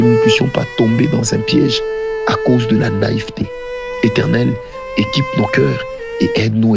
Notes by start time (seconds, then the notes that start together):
0.00 A4
0.39 B4
1.25 A4
3.43 B4
4.71 C5
5.98 A#4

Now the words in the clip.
nous ne puissions pas tomber dans un piège à cause de la naïveté. Éternel, équipe nos cœurs et aide-nous,